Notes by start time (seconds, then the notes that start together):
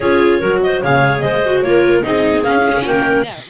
0.00 C#4 F4 G#4 C#5
0.39 F#3 F#4 A#4
0.62 C5 D#5
0.82 C#3 G#4 C#5 F5
1.19 G#3 C5 D#5
1.45 F#4
1.61 A#3 F4 A#4 C#5
2.02 C4 D#4 G#4 D#5
2.43 C#4 F5
2.85 A#3 A#4 G5